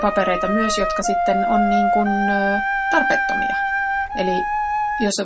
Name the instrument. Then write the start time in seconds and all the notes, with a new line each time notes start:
flute
0.00 D#5
1.03 F5
2.03 G5
4.08 G#5